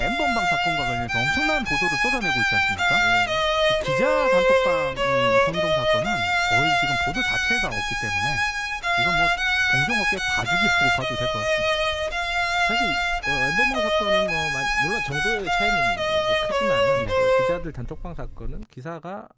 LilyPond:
\new Staff \with { instrumentName = "violin" } { \time 4/4 \tempo 4 = 109 f''2 g''4 gis''4 | g''4 f''4 dis''4 c''4~ | c''4 cis''4 dis''4 f''4~ | f''4 fis''4 gis''2 |
f''4 fis''4 gis''8 fis''8 f''4 | dis''2 f''2 | gis''4 dis''4 gis''4. fis''8 | f''4 dis''4 cis''4 c''4 | }